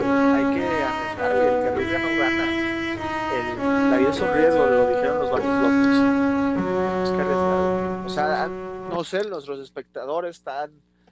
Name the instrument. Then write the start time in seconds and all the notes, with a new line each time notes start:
double bass
0.00 C#4
0.58 D#4
1.17 B3
1.77 E4
2.97 D#4
3.57 C#4
4.17 B3
5.37 C#4
6.56 F#3